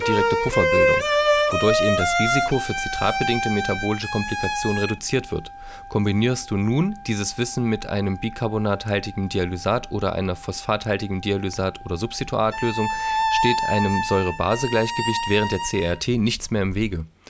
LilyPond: \new Staff \with { instrumentName = "violin" } { \time 4/4 \tempo 4 = 120 ais'4 c''4 d''4 dis''4 | f''4 g''2. | gis''2 g''2~ | g''1~ |
g''1~ | g''1~ | g''4 a''2.~ | a''4 ais''2. | }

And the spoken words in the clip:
direkte Pufferbildung, wodurch eben das Risiko für zitratbedingte metabolische Komplikationen reduziert wird. Kombinierst du nun dieses Wissen mit einem bicarbonathaltigen Dialysat oder einer phosphathaltigen Dialysat- oder Substituatlösung, steht einem Säure-Base-Gleichgewicht während der CRT nichts mehr im Wege.